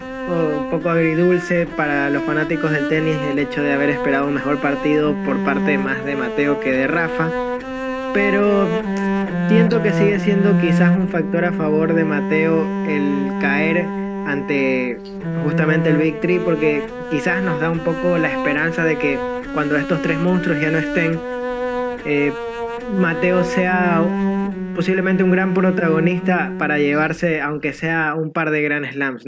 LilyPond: \new Staff \with { instrumentName = "cello" } { \time 4/4 \tempo 4 = 71 c'4 f'4 e'4 d'8 c'8 | b4 c'4 g4 a4 | b4 c'4 a8 g8 f8 e8 | f4 g2.~ |
g2 e4 a4 | b4 c'4 b4 cis'4 | d'4 b4 ais4 b4 | g4 fis2. | }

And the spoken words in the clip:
un poco agridulce para los fanáticos del tenis el hecho de haber esperado un mejor partido por parte más de Mateo que de Rafa. Pero Siento que sigue siendo quizás un factor a favor de Mateo el caer ante justamente el Big Three, porque quizás nos da un poco la esperanza de que cuando estos tres monstruos ya no estén, eh, Mateo sea posiblemente un gran protagonista para llevarse, aunque sea un par de Grand Slams.